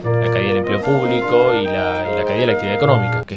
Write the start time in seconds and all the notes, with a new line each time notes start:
0.00 A#2 A#3 F4 D5
0.42 A#3
0.63 C4 D#5
0.81 D4 A#4 F5
1.01 C4 D#4
1.21 D4 F4
1.45 A#3 D4
1.64 D#4 G5
2.04 G#3 C5 F5
2.25 G5
2.35 G#5
2.42 A#3 A#4 F5
2.83 A#2 D4
3.08 G#4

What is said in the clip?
la caída del empleo público y la, y la caída de la actividad económica, que